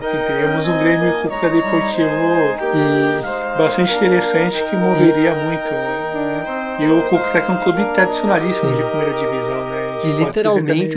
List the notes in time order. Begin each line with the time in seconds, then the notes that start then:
0.00 D#4 A#4 D#5 G5
0.34 C#4
0.63 C4 D#4 G#5
0.98 A#3
1.29 G#3 C#5 A#5
1.63 G3
1.92 G#3 C5 G#5
2.58 A#3 G4 G5
3.22 G#3 C5 F5
3.87 A#3 D4 A#4
4.51 D#3 D#4 G5
5.81 D#4
6.12 D4
6.44 C4 C5
6.80 A#3
7.11 G#3 F5
7.74 A#3 D4 A#4
8.07 D#5
8.39 D#3 G4